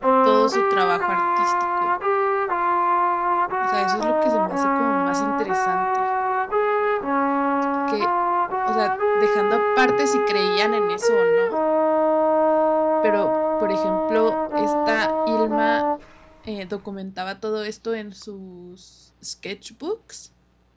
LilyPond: \new Staff \with { instrumentName = "trombone" } { \time 4/4 \tempo 4 = 120 c'4 g'4 f'2 | g'4 f'2 fis'4 | dis'4 cis'2 fis'4~ | fis'4 gis'4 cis'2 |
f'4 fis'4 gis'2~ | gis'2 ais'4 dis'4~ | dis'1~ | dis'4 d'4 dis'4 d'4 | }